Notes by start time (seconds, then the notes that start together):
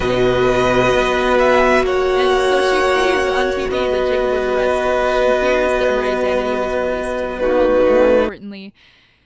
0.00 B2 F#4 B4 D#5
0.93 B3
1.38 E5
1.81 A#3 C#5 F#5
3.70 B3 B4 D#5
7.39 D#4 F#4 B4
7.86 A3